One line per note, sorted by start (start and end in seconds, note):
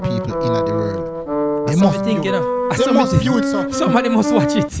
0.00 0.25 F#3
0.28 1.24 E3
1.24 1.73 D3
1.77 2.24 G3
2.24 2.74 B3
2.76 3.23 C4
3.23 3.70 C#4
3.70 4.19 C4
4.21 4.69 D4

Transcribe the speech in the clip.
people in the world. They That's what must think, you know. They must view it so Somebody must watch it.